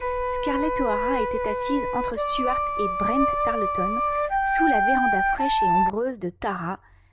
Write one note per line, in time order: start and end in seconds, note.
0.00 2.12 B4
2.15 4.29 D5
4.29 5.36 G5
5.37 5.90 A5